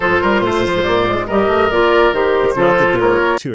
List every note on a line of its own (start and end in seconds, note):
0.00 0.21 F3
0.00 1.28 F4
0.00 0.21 A4
0.00 0.83 C5
0.21 0.43 G3
0.21 0.41 A#4
0.41 0.65 A3
0.41 1.26 C5
0.65 0.86 F3
0.83 1.08 A#3
0.83 1.25 D5
1.08 1.29 G#3
1.26 1.47 G3
1.26 1.71 G4
1.26 2.54 A#4
1.26 1.70 D#5
1.47 1.69 A3
1.70 2.12 A#3
1.70 2.13 F4
1.70 2.13 D5
2.12 2.54 D#3
2.12 2.55 G4
2.12 2.99 C5
2.55 2.99 F3
2.55 3.38 F4
2.55 2.98 A4
2.99 3.38 A#3
2.99 3.38 A#4
2.99 3.38 C#5